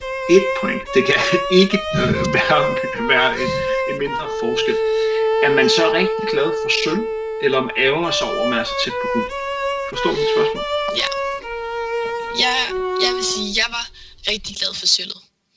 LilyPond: \new Staff \with { instrumentName = "violin" } { \time 4/4 \tempo 4 = 142 c''2 cis''2 | dis''4 c''2 ais'4 | c''4. ais'8 a'2~ | a'1~ |
a'2. d''4~ | d''8 cis''8 b'4 cis''4. b'8 | a'4 d''4 cis''4 ais'4~ | ais'2 fis'2 | }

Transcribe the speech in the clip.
Et point. Det kan ikke øh, være, være en, en mindre forskel. Er man så rigtig glad for sølv, eller om ærger sig over, at man er så tæt på guld? Forstår du mit spørgsmål? Ja. Jeg, jeg vil sige, jeg var rigtig glad for sølvet.